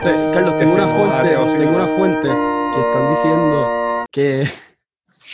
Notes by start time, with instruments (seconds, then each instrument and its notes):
0.00 tuba D#3, trombone D#4, horn A#4, trumpet G5
1.35 tuba D#4
2.26 tuba D4, trombone F4, trumpet A#5
2.71 tuba A#3, horn D5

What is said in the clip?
te- Carlos, tengo una fuente, tengo una fuente que están diciendo que,